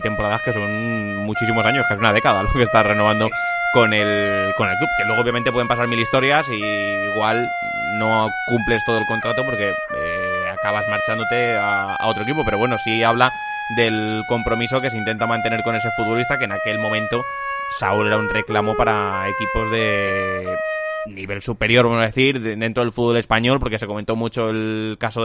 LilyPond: \new Staff \with { instrumentName = "trumpet" } { \time 4/4 \tempo 4 = 91 dis''2 f''4 cis''4 | dis''4 f''4 dis''4 f''4 | cis''2 dis''4 f''4~ | f''8 fis''8 gis''4 dis''4 d''4 |
dis''4 f''4 g''2 | gis''4 fis''2 f''4~ | f''4 dis''4 cis''4 ais'4 | gis'4 c''4 d''4 dis''4 | }